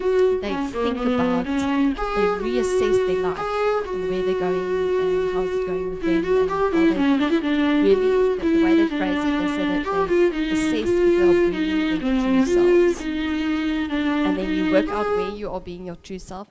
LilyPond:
\new Staff \with { instrumentName = "viola" } { \time 4/4 \tempo 4 = 125 fis'4 cis'8 ais8 b4 cis'4 | gis'4 fis'2 gis'4 | fis'1~ | fis'8 e'8 fis'8 g'8 e'8 cis'8 d'16 e'16 d'8~ |
d'8 fis'4 e'4 d'4.~ | d'8 g'8 f'8 dis'4 f'4. | dis'4 c'4 f'4 dis'4~ | dis'4 d'4 dis'4 gis'4 | }